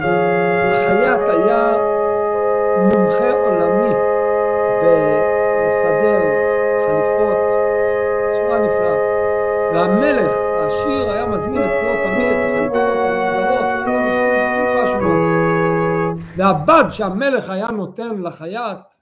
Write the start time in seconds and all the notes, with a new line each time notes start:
0.00 F3 G#4 C#5 F5
0.61 F#3
1.14 G#3 D#5
2.32 C5
11.54 C#4 C#5 E5
12.15 B3
12.69 A#3 F#4 F#5
13.84 B3 B4 D#5
15.00 E3 G#4 C#5